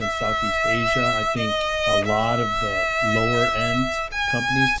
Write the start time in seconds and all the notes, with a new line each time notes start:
0.00 E5
1.36 D#5
2.05 E5
4.11 G#5